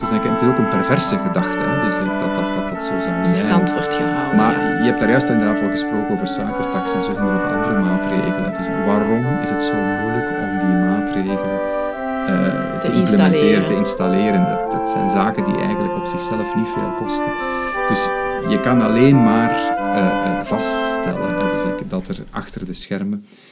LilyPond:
<<
  \new Staff \with { instrumentName = "flute" } { \time 4/4 \tempo 4 = 88 a'2 d''4 e''4~ | e''4 fis''2. | e''8 fis''2 d''4 e''8~ | e''4. fis''2~ fis''8~ |
fis''8 d''4 e''2~ e''8~ | e''8 f''4 g''4 a''4.~ | a''2 g''4 e''4 | f''2 e''4 d''4 | }
  \new Staff \with { instrumentName = "oboe" } { \time 4/4 e'2 a'4 b'4 | a'1~ | a'4. cis''4 fis'4 b'8~ | b'8 a'2.~ a'8~ |
a'8 g'2. c''8~ | c''1~ | c''4 d''2 c''8 b'8 | a'4 b'4 c''4 b'4 | }
  \new Staff \with { instrumentName = "clarinet" } { \time 4/4 c'2 d'2 | cis'4 d'2.~ | d'4. cis'4 d'4.~ | d'8 cis'4 d'2~ d'8~ |
d'4. c'2 g'8~ | g'8 a'4 e'4 f'4.~ | f'2 g'2 | f'8 e'8 d'4 c'4 d'4 | }
  \new Staff \with { instrumentName = "bassoon" } { \time 4/4 a4. g8 fis4 g4 | a4 d2 d'4~ | d'4 cis'8 b8 ais8 b8 a8 g8~ | g8 a4 d2 d'8~ |
d'8 b4 c'2~ c'8 | b8 a2 g8 f4 | f'8 e'8 d'8 c'8 b4 c'4 | d'4 g4 a4 b4 | }
>>